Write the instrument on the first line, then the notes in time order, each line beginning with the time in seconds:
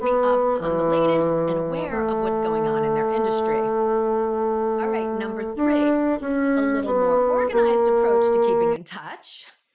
bassoon
0.00 B3
0.59 E3
1.91 A3
5.55 D4
6.20 C#4
6.85 B3
7.52 A#3